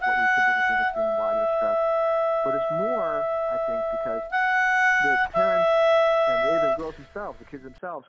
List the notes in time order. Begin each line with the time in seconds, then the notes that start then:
0.00 F#5
0.93 E5
4.31 F#5
5.33 E5